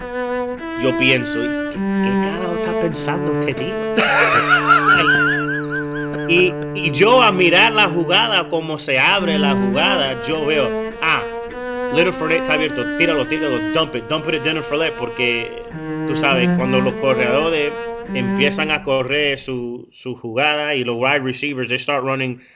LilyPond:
\new Staff \with { instrumentName = "cello" } { \time 4/4 \tempo 4 = 103 b4 e'4 d'4 g4 | a4 d4 a4 d4~ | d1~ | d2.~ d8. g16~ |
g8. c'8 ais8 a4 ais4 b16~ | b8. c'4 d'4 dis'4 ais16~ | ais2. dis4 | f8 g8 a4 ais4 g4 | }